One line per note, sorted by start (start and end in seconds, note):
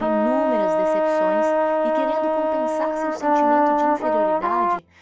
0.00 3.19 D#4
3.20 4.00 D4
4.01 4.41 D#4
4.42 4.79 F4